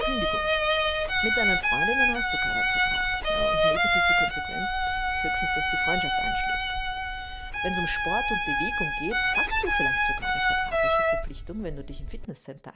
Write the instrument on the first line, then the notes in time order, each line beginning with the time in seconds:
violin
0.00 D#5
1.08 F#5
1.62 G#5
2.15 F#5
3.24 D#5
3.76 F5
4.30 F#5
7.53 G#5
9.10 F#5
9.34 G#5
9.50 A5
9.66 G#5
10.22 F#5
10.71 E5